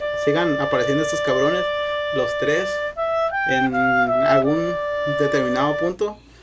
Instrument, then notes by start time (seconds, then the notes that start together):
clarinet
0.00 D5
2.95 E5
3.31 G5
3.71 F5
4.07 E5
4.43 D5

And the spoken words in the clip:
sigan apareciendo estos cabrones, los tres, en algún determinado punto.